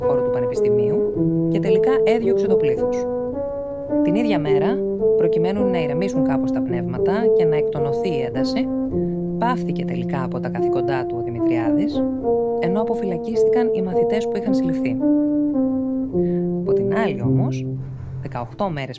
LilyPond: \new Staff \with { instrumentName = "tuba" } { \time 4/4 \tempo 4 = 108 b4 gis4 e4 a4 | g8 a8 b4 cis'4 d'4 | g4 a4 b4 c'4 | f8 g8 a4 ais4 c'4 |
f2. f'4~ | f'8 e'8 d'8 c'8 ais2 | a4 ais4 c'4 d'4 | c'4 f4 g4 c4 | }